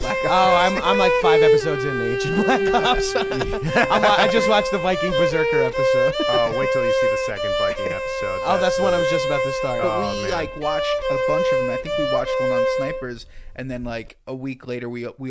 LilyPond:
\new Staff \with { instrumentName = "violin" } { \time 4/4 \tempo 4 = 147 c''2 b'4 a'4 | g'1~ | g'4 c''2. | d''8 c''8 ais'4 c''4 d''4 |
c''2 d''4 c''4~ | c''1~ | c''2 d''4 c''4~ | c''4 d''4 c''2 | }